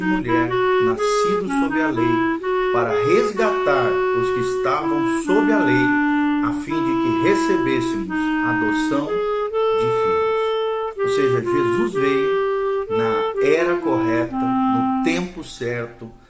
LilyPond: \new Staff \with { instrumentName = "clarinet" } { \time 4/4 \tempo 4 = 126 dis'8 e'8 fis'4 gis'4 cis'8 dis'8 | e'4 fis'4 gis'4 fis'4~ | fis'2 e'4 d'4~ | d'2 e'2~ |
e'4 dis'2 gis'4 | a'2. g'4 | f'4 g'2 a'4 | g'8 f'8 e'4 c'2 | }